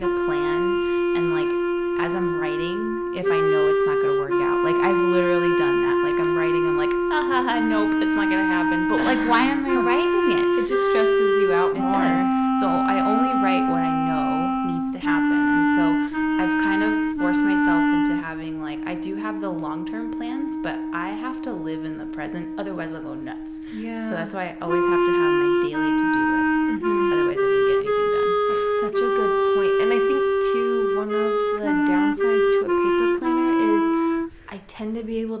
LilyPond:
\new Staff \with { instrumentName = "clarinet" } { \time 4/4 \tempo 4 = 56 f'2. g'4 | f'2. dis'4~ | dis'4 f'4 g'4 c'4~ | c'2 d'4 dis'4 |
d'4 dis'2.~ | dis'2. f'4 | dis'4 f'8 g'8 gis'4 g'4~ | g'4 gis'8 d'8 g'8 f'8 e'4 | }